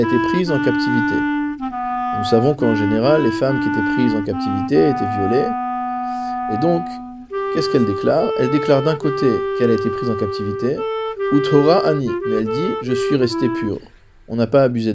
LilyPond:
\new Staff \with { instrumentName = "clarinet" } { \time 4/4 \tempo 4 = 140 e'4 d'2~ d'8. c'16 | b2 d'4 e'4 | d'2 c'4 b4~ | b1~ |
b4 g'2 a'4~ | a'4 g'2.~ | g'4 a'4 g'2 | f'8 g'8 a'4 g'8. f'16 e'4 | }